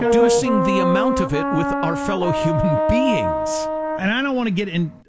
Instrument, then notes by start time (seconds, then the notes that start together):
trombone
0.00 A#3
0.42 C4
1.29 C#4
2.23 D#4